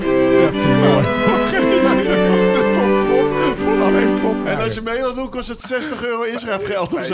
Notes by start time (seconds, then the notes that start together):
0.00 C3 E4 G4 C5
0.51 G3 D4 B4 D5
0.76 A4
0.99 G#3 B3 B4 E5
1.52 A3 C4 E4 C5
1.80 G3
2.02 F#3 D4 A4 D5
2.29 C5
2.54 G3
2.80 G4 B4
3.06 D3 A4
3.30 F#4 B4
3.56 G3 B3 D4 G4